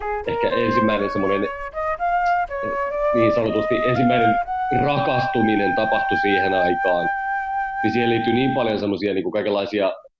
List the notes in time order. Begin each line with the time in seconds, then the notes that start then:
0.00 G#4
0.25 A#4
0.50 C5
0.98 C#5
1.72 D#5
1.98 F5
2.49 C#5
2.90 D5
3.45 D#5
3.94 F5
4.45 F#5
4.93 G5